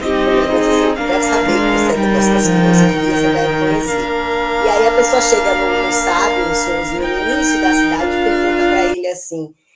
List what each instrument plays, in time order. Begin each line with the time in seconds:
0.00 cello C4, viola D#4, violin G4 D#5
0.48 violin D#4, viola G#4
0.95 cello A#3, viola D4, violin A#4 F5
1.46 cello G#3
1.93 cello G3, viola D#4, violin G5
2.44 cello F3
2.92 cello D#3
3.85 cello A#3, viola D4, violin F5
7.01 cello D#4, viola D#4, violin G5
7.98 cello D4, viola F4, violin F5